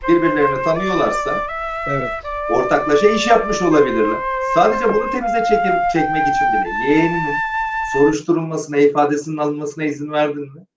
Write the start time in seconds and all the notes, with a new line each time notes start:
0.02 C5
0.74 D5
1.48 E5
2.23 D5
3.70 C5
5.20 F5
5.95 G5
6.64 A5